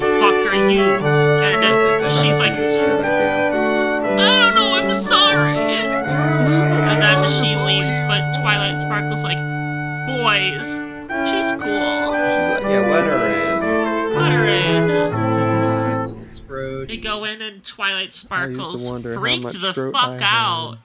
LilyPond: <<
  \new Staff \with { instrumentName = "trumpet" } { \time 4/4 \tempo 4 = 119 d''4. e''8 fis''4 e''4 | fis''2 g''4 fis''4 | e''2 d''4 e''4 | fis''1~ |
fis''1~ | fis''2 g''4 fis''4 | g''4 d''4 e''4 d''8 c''8 | b'2 a'2 | }
  \new Staff \with { instrumentName = "violin" } { \time 4/4 a'4 b'8 cis''8 d''4 cis''4 | d''4 a'4 b'4 fis'4 | b'4 a'2.~ | a'1~ |
a'1~ | a'1 | b'2. a'4~ | a'4 gis'4 e'2 | }
  \new Staff \with { instrumentName = "horn" } { \time 4/4 fis'4 g'4 a'2~ | a'4 d'2.~ | d'4 cis'4 d'4. cis'8 | d'1~ |
d'1~ | d'2 e'4 d'4~ | d'4 g'8 f'8 e'2 | f'4 e'8 d'8 c'2 | }
  \new Staff \with { instrumentName = "double bass" } { \time 4/4 d'4 g4 d4 a4 | d4 d'8 cis'8 b4 a4 | g4 a8 g8 fis8 d8 a4 | d1~ |
d1~ | d4 d'4 cis'4 d'4 | b4 g4 gis4 a4 | d4 e4 a,2 | }
>>